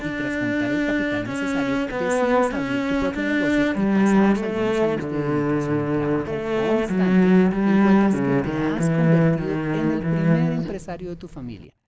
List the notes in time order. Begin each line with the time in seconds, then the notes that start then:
0.00 D4
1.26 C#4
1.90 B3
2.51 C#4
3.14 D4
3.75 G3
4.36 A3
5.01 D3
6.26 A3
6.89 F#3
7.52 G3
8.12 C#3
8.45 D#3
8.79 E3
9.38 D#3
10.02 E3